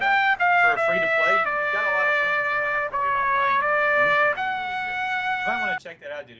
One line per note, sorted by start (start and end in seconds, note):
0.00 0.36 G5
0.39 0.75 F5
0.76 1.45 E5
1.45 2.89 D5
2.91 3.61 C#5
3.61 4.33 D5
4.36 5.78 F#5